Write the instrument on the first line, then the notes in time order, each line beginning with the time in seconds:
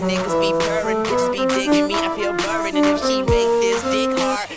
bassoon
0.00 F#3
0.26 E3
0.82 A3
1.07 B3
1.36 C4
1.64 D4
1.89 E4
2.18 F4
2.45 E4
2.72 D4
3.00 C4
3.25 A#3
3.82 C4